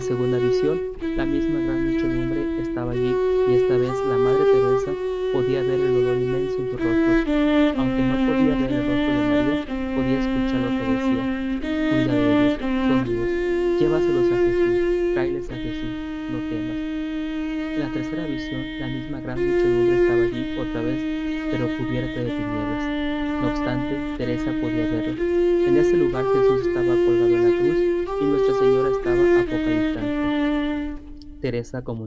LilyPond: \new Staff \with { instrumentName = "viola" } { \time 4/4 \tempo 4 = 62 fis'4 e'2 fis'4 | g'4 fis'2 e'8 d'8 | c'4 d'4 c'2 | dis'8 d'8 c'8 f'2~ f'8 |
dis'1 | f'4 dis'2 d'4~ | d'4 dis'4 f'4 g'8 f'8~ | f'4 g'4 f'8 dis'8 d'4 | }